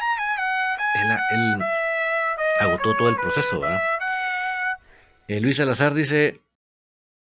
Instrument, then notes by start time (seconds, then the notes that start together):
trumpet
0.00 A#5
0.18 G#5
0.37 F#5
0.78 G#5
1.16 F#5
1.59 E5
2.37 D#5
2.78 C#5
3.17 B4
3.61 E5
3.99 F#5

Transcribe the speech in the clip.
él, él agotó todo el proceso, ¿verdad? Eh, Luis Salazar dice,